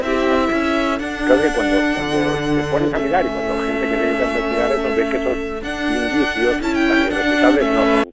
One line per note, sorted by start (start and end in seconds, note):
0.00 0.49 C4
0.00 0.99 E4
0.00 0.52 G4
0.00 0.99 E5
0.52 0.99 C#4
0.52 7.84 A4
0.99 1.97 D4
0.99 2.91 D4
0.99 2.94 F#5
1.97 2.94 D3
2.91 5.60 C#4
2.91 5.63 E5
2.97 5.61 A3
5.61 6.59 D4
5.61 6.62 D4
5.61 6.60 F#5
6.62 7.10 C#4
6.62 7.08 E4
6.62 6.74 A5
6.74 7.10 G5
7.08 7.57 D4
7.08 7.59 D4
7.08 7.59 F#5
7.58 8.04 A3
7.58 8.04 C#4
7.58 8.04 E5
7.84 8.04 B4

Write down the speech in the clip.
etcétera, etcétera. Creo que cuando, cuando te pones a mirar y cuando gente que se dedica a investigar eso ve que esos indicios tan irrefutables no son